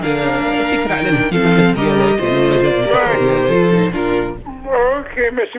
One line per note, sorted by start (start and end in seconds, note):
0.00 0.89 A#3
0.00 0.86 D4
0.00 1.31 A#4
0.00 0.88 F5
0.86 1.31 D#3
0.86 1.08 D#4
0.86 1.31 G5
1.09 1.31 D4
1.31 1.74 F3
1.31 1.76 C4
1.31 1.74 A4
1.31 1.74 F5
1.74 2.17 G3
1.74 2.19 G4
1.74 2.17 A#4
1.74 2.62 D#5
2.18 2.63 A3
2.18 2.84 F4
2.18 2.83 C5
2.63 3.06 A#3
2.63 3.05 D5
2.84 2.95 G4
2.84 3.48 A#4
2.98 3.07 G#4
3.05 3.48 D#3
3.05 3.50 G4
3.05 3.92 C5
3.48 3.91 F3
3.48 3.71 F4
3.48 3.91 A4
3.71 3.91 D#4
3.91 4.38 A#2
3.91 4.34 D4
3.91 4.36 F4
3.91 4.37 A#4